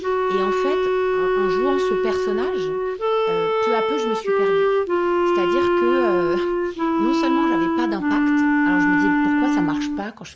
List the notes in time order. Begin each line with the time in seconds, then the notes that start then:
0.00 F#4
2.98 A4
4.24 G4
4.86 F4
6.76 E4
7.98 D4